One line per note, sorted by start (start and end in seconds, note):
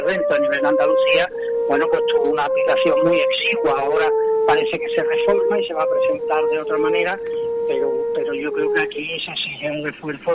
0.00 0.12 C5
0.14 0.56 D5
0.56 1.26 C5
1.30 2.44 A#4
2.44 3.37 C5
3.40 3.79 A#4
3.79 4.73 A4
4.77 5.70 A#4
5.72 6.18 C5
6.18 6.62 A#4
6.62 7.09 A4
7.10 8.47 A#4
8.47 8.93 G#4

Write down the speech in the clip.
renta a nivel de Andalucía, bueno, pues tuvo una aplicación muy exigua. Ahora parece que se reforma y se va a presentar de otra manera, pero pero yo creo que aquí se exige un esfuerzo